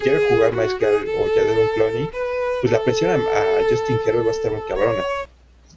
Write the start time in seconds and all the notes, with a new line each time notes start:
0.00 G#4
0.53 F#4
0.79 G#4
1.05 A4
2.12 B4
2.65 A4
4.75 C#5